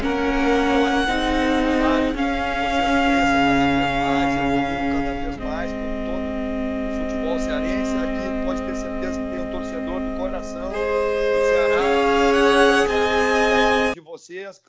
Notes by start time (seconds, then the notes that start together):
0.00 A#3 C#4 A#4 F#5
1.07 C4 D#4 G#4
2.14 C#4 F5
3.22 C#3
5.36 G#3 C4 D#5
10.70 G#4 C5
11.79 C#4 C#5 F5
12.33 F#5
12.87 C4 D#5 G#5